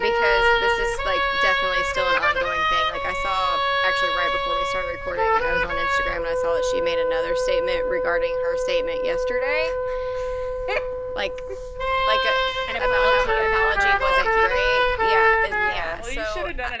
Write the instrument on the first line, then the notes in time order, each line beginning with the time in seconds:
oboe
0.00 A#4
0.98 C#5
1.94 C5
2.22 D5
2.35 C5
2.43 D#5
2.93 C#5
5.16 A4
5.40 B4
5.68 C#5
6.15 B4
11.79 C5
12.80 B4
13.27 A4
13.75 G4
13.99 C5
14.24 A4
14.50 B4
14.98 A4
15.50 G#4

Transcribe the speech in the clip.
because this is like definitely still an ongoing thing. Like I saw actually right before we started recording, I was on Instagram and I saw that she made another statement regarding her statement yesterday. like like a, An about how her apology her apology wasn't apology. great. Yeah, it- Yeah. yeah. Well, you should have done an